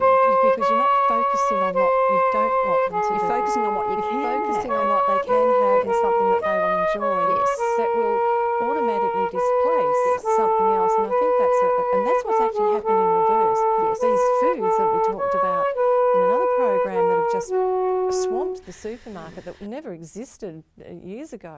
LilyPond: \new Staff \with { instrumentName = "saxophone" } { \time 4/4 \tempo 4 = 103 c''4 cis''2 c''4~ | c''4 gis'2. | cis''4 b'4 ais'4 dis''4 | cis''4 ais'2. |
b'4. a'4. b'4~ | b'4 a'8 gis'8 a'2 | b'4 a'4 cis''4 b'4~ | b'4 ais'4 fis'2 | }